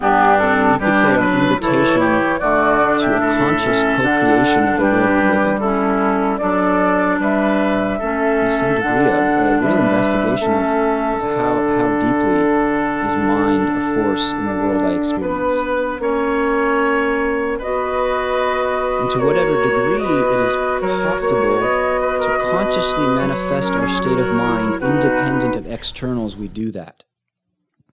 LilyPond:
<<
  \new Staff \with { instrumentName = "flute" } { \time 4/4 \tempo 4 = 75 g'8 a'8 b'4 cis''4 d''8. e''16~ | e''4 fis''4 b'4 a'4 | d''4 e''2 fis''4 | e''2 fis''2~ |
fis''1~ | fis''2 dis''2 | cis''4 dis''4 cis''4 dis''4~ | dis''4 cis''2 b'4 | }
  \new Staff \with { instrumentName = "oboe" } { \time 4/4 d'4 g'8 b'8 a'8 g'8 fis'8. g'16 | a'2 g'4 e'4 | a'4 b'4 a'2 | b'4 a'2.~ |
a'2. b'4 | cis''2 b'2 | cis''4 b'4 ais'8 cis''4 b'16 ais'16 | b'4. ais'16 gis'16 ais'4 fis'4 | }
  \new Staff \with { instrumentName = "clarinet" } { \time 4/4 b8 c'8 d'4 e'4 a8 d'8~ | d'8 cis'8 d'2 cis'4 | d'2 cis'4 d'4~ | d'4 cis'4 d'2~ |
d'1 | cis'2 fis'2~ | fis'1~ | fis'4. cis'8 fis'8 e'8 dis'4 | }
  \new Staff \with { instrumentName = "bassoon" } { \time 4/4 g,4 g8 fis8 e4 d4 | a,4 d4 g2 | fis4 g4 a4 d4 | g4 a4 d2~ |
d2 d'4 b4 | ais2 b2 | ais4 b4 fis8 ais8 b4 | b,4 fis2 b,4 | }
>>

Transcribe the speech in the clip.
you could say are an invitation to a conscious co creation of the world we live in. And to some degree, a, a, real investigation of, of how, how deeply is mind a force in the world I experience. And to whatever degree it is possible to consciously manifest our state of mind independent of externals, we do that.